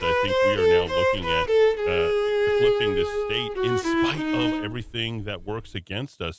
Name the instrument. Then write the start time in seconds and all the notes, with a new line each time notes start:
violin
0.00 B4
0.27 C5
0.56 A4
0.88 C5
1.22 B4
1.47 A4
1.77 G#4
3.54 F#4
3.84 E4
4.16 D#4